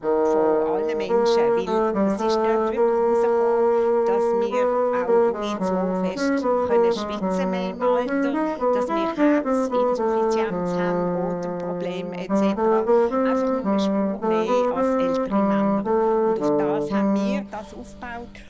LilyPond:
\new Staff \with { instrumentName = "bassoon" } { \time 4/4 \tempo 4 = 110 dis2 ais4 a8 g8 | a4 ais2.~ | ais16 b4 ais8 gis8 fis4 cis'8 b16~ | b16 ais8 gis8 fis4 b8 cis'8 dis'8 b16~ |
b16 e'8 d'8 c'8 b8 a4 f8.~ | f2~ f8 g8 a8 ais8 | c'4 g4 a8 b8 c'4 | g4 a4 d4 g4 | }